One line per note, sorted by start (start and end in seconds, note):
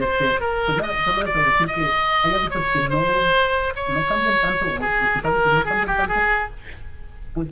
0.00 0.40 C5
0.40 0.82 A#4
0.82 1.24 D#5
1.25 1.67 D5
1.67 2.50 D#5
2.50 2.89 C#5
2.89 3.73 C5
3.75 4.80 C#5
4.80 5.22 G#4
5.23 5.65 A#4
5.65 5.86 G#4
5.86 6.07 G4
6.07 6.49 G#4